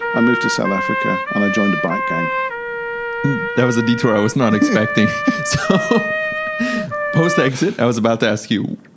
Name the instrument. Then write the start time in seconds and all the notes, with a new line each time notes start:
trumpet
0.00 A#4
0.63 C5
1.26 D5
1.89 C5
2.49 A#4
4.41 D5
5.60 D#5
6.90 D5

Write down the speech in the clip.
I moved to South Africa and I joined a bike gang mm, that was a detour I was not expecting. so, post exit, I was about to ask you,